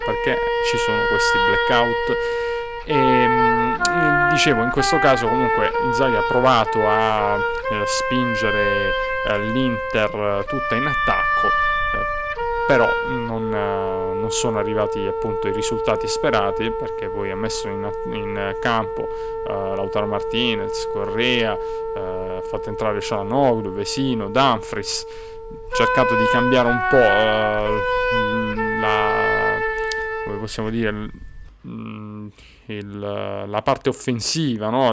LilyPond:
\new Staff \with { instrumentName = "oboe" } { \time 4/4 \tempo 4 = 63 ais'2. a'4 | f'4 g'8 a'8 ais'4 a'8 ais'8 | c''2. d''4~ | d''4 ais'4 a'2~ |
a'1~ | a'1~ | a'2. b'4 | fis'4 b'4 a'2 | }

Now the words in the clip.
Perché ci sono questi blackout? E mm, dicevo, in questo caso comunque Inzaghi ha provato a eh, spingere eh, l'Inter tutta in attacco, però non, uh, non, sono arrivati appunto i risultati sperati perché poi ha messo in, in campo uh, Lautaro Martinez, Correa, uh, fatto entrare Cialanoglu, Vesino, Dumfries, cercato di cambiare un po' la, come possiamo dire, il, la parte offensiva, no?